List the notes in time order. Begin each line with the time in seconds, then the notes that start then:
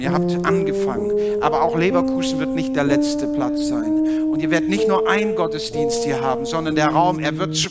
0.04 F3
0.45 G3
0.95 G#3
1.42 A#3
1.88 C4
2.87 D4
3.81 D#4
4.75 A3
5.73 A#3
6.67 D#3